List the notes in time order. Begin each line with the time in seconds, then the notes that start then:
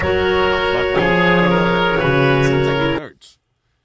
0.00 F#3 F#4 A#4 C#5
0.99 F3 G#4
1.50 A#4
1.99 C#3 F#4 B4
2.51 A#4
2.76 E4